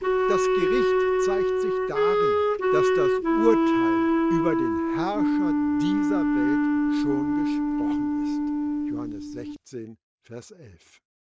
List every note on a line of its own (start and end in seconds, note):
0.01 1.92 F#4
1.92 2.56 G#4
2.58 3.21 F#4
3.21 5.11 E4
5.11 9.56 D4